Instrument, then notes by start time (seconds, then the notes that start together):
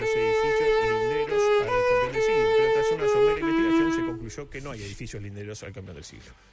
violin
0.00 A4
1.29 G#4
1.67 B4
2.13 A4
2.98 G#4
3.40 E4